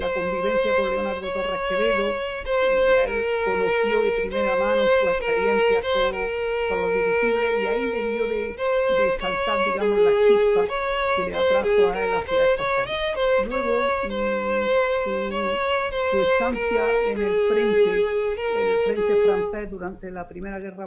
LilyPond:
\new Staff \with { instrumentName = "violin" } { \time 4/4 \tempo 4 = 98 c''2 cis''2 | c''4 ais'2 c''4~ | c''8 ais'4 c''8 ais'2~ | ais'2 c''4 cis''4 |
gis'4. cis''4 c''8 gis'8 ais'8 | c''8 cis''8 dis''8 c''8 cis''4 c''4~ | c''4 cis''4 c''4 ais'4 | gis'2 ais'4 gis'4 | }